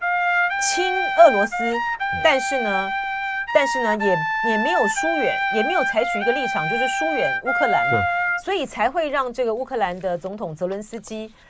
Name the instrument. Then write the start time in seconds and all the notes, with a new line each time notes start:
trumpet
0.00 F5
0.50 G5
1.51 F5
1.72 A#5
1.99 G5
3.47 A#5
3.99 A5
4.95 G5
5.97 F5
6.20 G5
7.45 F5